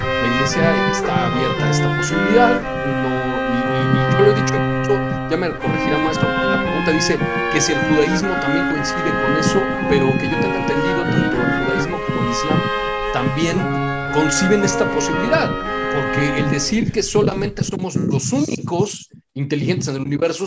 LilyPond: <<
  \new Staff \with { instrumentName = "oboe" } { \time 4/4 \tempo 4 = 115 dis''4 d''4 dis''4 f''4~ | f''4 dis''2.~ | dis''2~ dis''8. g''4 f''16~ | f''8. gis''4 g''2 f''16~ |
f''8. dis''2 gis''4~ gis''16~ | gis''8. fis''4 f''4 dis''4~ dis''16~ | dis''2 f''2~ | f''4 dis''2. | }
  \new Staff \with { instrumentName = "oboe" } { \time 4/4 c''4 b'4 c''2 | b'4 g'2.~ | g'2~ g'8. c''4~ c''16~ | c''4.~ c''16 cis''4 c''8. ais'16 gis'16~ |
gis'2.~ gis'8. ais'16~ | ais'4.~ ais'16 gis'8 ais'8 c''4~ c''16~ | c''2 cis''4 gis'4 | ais'2 gis'2 | }
  \new Staff \with { instrumentName = "cello" } { \time 4/4 g'2. f'4 | d'4 c'2.~ | c'2~ c'8. dis'4 c'16~ | c'8. f'2 dis'4 cis'16~ |
cis'8. c'2. cis'16~ | cis'4~ cis'16 dis'8 f'8 g'8 gis'4~ gis'16~ | gis'2. cis'4~ | cis'2 c'2 | }
  \new Staff \with { instrumentName = "double bass" } { \time 4/4 c'4 g4 f8 dis8 d4 | g4 c'2 c4~ | c2~ c8. c'4 gis16~ | gis16 g8 f4 ais4 c'4 cis'16~ |
cis'8. gis2 f4 ais16~ | ais4~ ais16 c'8 cis'4 gis4~ gis16~ | gis2 cis4 cis'8 c'8 | ais8 gis8 fis4 gis2 | }
>>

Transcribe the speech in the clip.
la iglesia está abierta a esta posibilidad, no, y, yo lo he dicho incluso, ya me corregirá maestro, porque la pregunta dice que si el judaísmo también coincide con eso, pero que yo tenga entendido, tanto el judaísmo como el islam también conciben esta posibilidad, porque el decir que solamente somos los únicos inteligentes en el universo